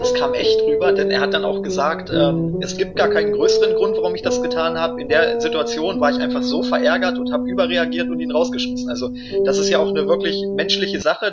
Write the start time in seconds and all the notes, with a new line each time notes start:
0.00 B3
0.41 A3
0.82 G3
1.66 F#3
2.12 E3
2.52 F#3
2.97 G#3
3.38 A3
4.23 B3
5.09 A#3
5.93 B3
9.30 G3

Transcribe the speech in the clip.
es kam echt rüber, denn er hat dann auch gesagt, ähm, es gibt gar keinen größeren Grund, warum ich das getan habe. In der Situation war ich einfach so verärgert und habe überreagiert und ihn rausgeschmissen. Also das ist ja auch eine wirklich menschliche Sache,